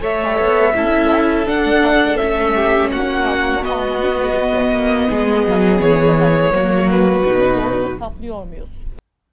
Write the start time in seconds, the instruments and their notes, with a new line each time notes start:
0.00 cello A3, viola A4, violin C#5 E5
0.38 cello B3
0.74 cello C#4, viola E4, violin A4
1.46 viola D4, cello D4, violin F#5
2.16 cello A3, viola C#4, violin E5
2.54 violin G4
2.91 cello A#3, violin F#4 F#5
3.62 viola B3, cello B3, violin D#5
4.71 cello A#3
5.08 cello G#3, violin G#4
5.46 cello F#3
5.79 cello E3, violin C#5
6.51 cello F#3, viola A#3, violin F#4
6.90 violin B4
7.25 cello B2, viola D#4